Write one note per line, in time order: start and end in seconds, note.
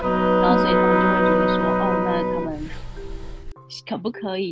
0.00 2.51 B2
0.00 2.50 F#3
0.00 2.52 D#4
0.00 2.50 B4